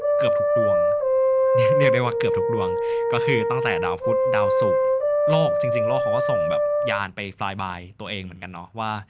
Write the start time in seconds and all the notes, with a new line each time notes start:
0.00 D5
1.00 C5
2.02 A#4
4.00 C5
5.00 D5